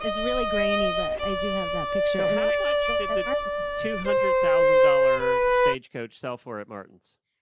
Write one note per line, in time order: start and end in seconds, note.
0.00 1.15 D#5
1.19 4.04 D5
4.04 5.20 C5
5.20 5.75 B4